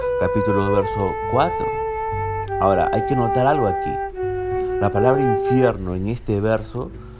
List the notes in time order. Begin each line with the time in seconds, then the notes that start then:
0.00 B4
0.81 A4
2.46 G4
4.12 F#4
4.93 G4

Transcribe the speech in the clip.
capítulo 2 verso 4. Ahora, hay que notar algo aquí. La palabra infierno en este verso